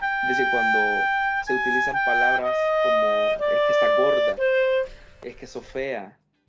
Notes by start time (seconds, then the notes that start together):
0.00 G5
1.46 G#5
1.92 G5
2.42 D#5
3.38 D5
4.37 C5